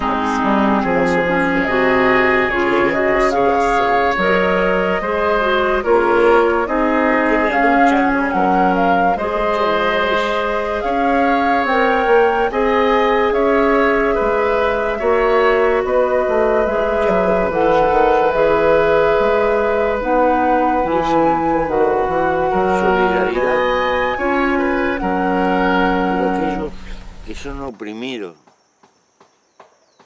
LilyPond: <<
  \new Staff \with { instrumentName = "flute" } { \time 4/4 \tempo 4 = 72 gis'2 dis''4 cis''8 dis''8 | f''4 dis''2 cis''4 | dis''4 f''8 fis''16 gis''16 fis''8 f''8 dis''4~ | dis''4 f''4 g''4 gis''4 |
e''2. dis''4 | e''4 fis''4 e''2 | fis''4 gis''4 fis''2 | gis''2 fis''2 | }
  \new Staff \with { instrumentName = "oboe" } { \time 4/4 dis'4 gis'2. | cis''2 c''4 ais'4 | gis'2 ais'4 c''4~ | c''4 cis''2 dis''4 |
cis''4 b'4 cis''4 b'4~ | b'1~ | b'2. ais'4 | dis''4 cis''8 b'8 ais'2 | }
  \new Staff \with { instrumentName = "clarinet" } { \time 4/4 c'4. cis'8 fis'4 f'8 fis'8 | gis'4 ais'4 gis'8 fis'8 f'4 | dis'4 cis'2 gis'4~ | gis'2 ais'4 gis'4~ |
gis'2 fis'2 | gis'4 a'4 gis'2 | dis'4 e'4 fis'2~ | fis'4 f'4 cis'2 | }
  \new Staff \with { instrumentName = "bassoon" } { \time 4/4 gis8 g8 f4 c4 cis4~ | cis4 fis4 gis4 ais4 | c'4 cis'4 fis4 gis4~ | gis4 cis'4 c'8 ais8 c'4 |
cis'4 gis4 ais4 b8 a8 | gis8 fis8 e8 dis8 e4 gis4 | b4 e4 dis8 e8 fis4 | b4 cis'4 fis2 | }
>>